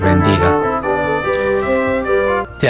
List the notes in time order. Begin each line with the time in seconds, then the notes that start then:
0.00 D3 D4 F#4 A4
0.19 E4 G4
0.37 D4 F#4 A4
0.63 C4 E4
0.82 B3 D4 G4 D5
1.04 A4
1.23 G3 G4 B4
1.61 C4 C5 E5
2.03 G3 B4 D5
2.27 F4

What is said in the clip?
bendiga. De